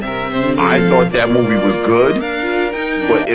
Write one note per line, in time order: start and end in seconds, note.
0.00 0.58 C3
0.00 1.08 C4
0.00 0.30 A#4
0.00 0.54 E5
0.30 0.55 C5
0.55 1.11 F3
0.55 1.09 A4
0.55 1.10 F5
1.09 2.42 A#3
1.09 2.19 A#3
1.09 2.19 F4
1.09 1.93 D5
1.93 2.20 D#5
2.19 2.73 D4
2.19 3.25 A#4
2.19 2.72 F5
2.42 2.69 F4
2.72 3.25 D#4
2.72 3.00 D#4
2.72 3.25 G5
3.00 3.25 D4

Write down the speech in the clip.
Mm, I thought that movie was good, but yeah.